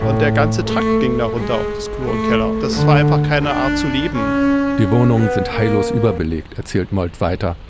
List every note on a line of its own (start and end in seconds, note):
0.00 0.67 A2
0.68 1.37 A3
1.38 2.06 G#3
2.06 2.75 A3
2.76 3.45 D3
3.47 4.13 D4
4.13 5.17 C#4
5.18 5.50 B3
5.50 6.18 A#3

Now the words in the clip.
Und der ganze Trakt ging darunter auf das Klo und Keller. Das war einfach keine Art zu leben. Die Wohnungen sind heillos überbelegt, erzählt Molt weiter.